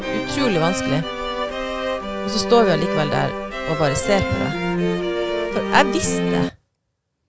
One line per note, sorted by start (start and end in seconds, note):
0.00 0.51 C3
0.00 0.25 D#4
0.00 0.25 C5
0.00 1.01 G5
0.27 0.52 D4
0.27 0.51 D5
0.51 0.99 C4
0.51 1.02 C4
0.51 1.01 D#5
0.99 1.49 B3
0.99 4.00 G4
0.99 1.49 D5
0.99 1.50 D5
1.49 2.00 C4
1.49 1.99 C5
1.49 2.00 D#5
2.00 3.50 G3
2.00 3.51 B4
2.00 3.50 D5
3.50 3.76 C4
3.50 4.51 C5
3.50 4.00 E5
3.76 4.01 A#3
4.00 4.26 A3
4.00 4.50 C4
4.00 4.76 F5
4.27 4.52 G3
4.51 5.02 F3
4.51 5.51 F4
4.51 4.78 A#4
4.77 4.98 A4
4.77 5.02 D#5
4.98 5.27 A#3
4.98 5.98 A#4
4.98 5.52 D5
5.28 5.50 A3
5.50 6.00 G3
5.50 6.01 G4
5.50 6.49 D#5
6.02 6.49 F3
6.02 6.49 C4
6.02 6.49 A4